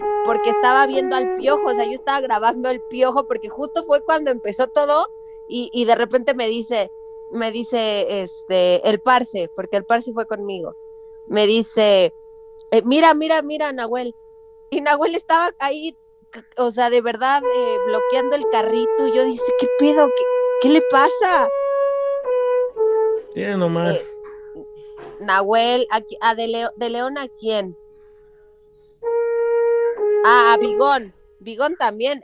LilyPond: \new Staff \with { instrumentName = "horn" } { \time 4/4 \tempo 4 = 62 gis'4 fis'8 gis'8 a'2~ | a'1~ | a'1~ | a'1~ |
a'2 b'4 a'4 | b'2 cis''4 b'8 a'8 | gis'1~ | gis'2 ais'4 gis'4 | }